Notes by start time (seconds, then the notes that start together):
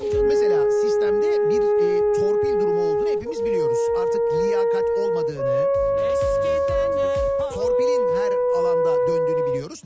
0.00 G#4
3.25 A#4
5.35 C#5
7.50 B4